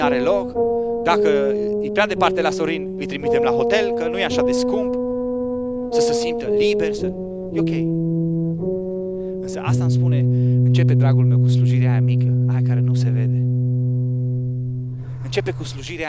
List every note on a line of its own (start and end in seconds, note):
0.00 0.54 B3
0.55 1.08 A#3
1.08 2.15 G#3
2.15 3.22 F#3
3.22 4.30 A#3
4.30 5.90 B3
5.90 6.44 A#3
6.44 6.97 G#3
7.00 7.51 F#3
7.51 8.58 E3
8.60 9.66 F#3
9.66 15.01 B2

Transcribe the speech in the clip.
are loc. Dacă e prea departe la Sorin, îi trimitem la hotel, că nu e așa de scump. Să se simtă liber, să... E ok. Însă asta îmi spune, începe dragul meu cu slujirea aia mică, aia care nu se vede. Începe cu slujirea